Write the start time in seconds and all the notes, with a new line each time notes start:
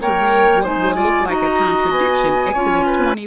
0.00 A#3 A#4 C#5 G5
0.63 G#3 D#4 C5 G#5
0.93 F4 D5
1.25 D#4 F#4 D#5 A#5
1.90 B3 G#5
2.53 C#4 F4 C#5
2.86 B4